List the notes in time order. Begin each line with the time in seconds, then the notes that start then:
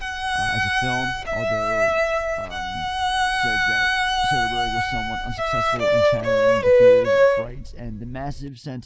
0.00 F#5
1.26 E5
2.49 F#5
5.37 E5
5.79 D5
6.24 C#5
6.62 B4
7.04 C#5